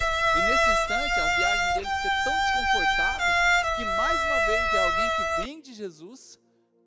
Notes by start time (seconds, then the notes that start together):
0.00 E5
0.87 F5
1.83 G5
3.19 F5
3.63 E5